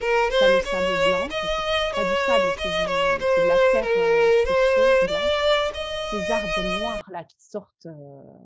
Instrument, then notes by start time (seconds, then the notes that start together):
violin
0.00 A#4
0.30 C5
0.64 C#5
1.30 D#5
1.93 C#5
2.58 D#5
2.86 C#5
3.20 C5
3.82 A#4
4.45 C5
5.07 D5
5.74 D#5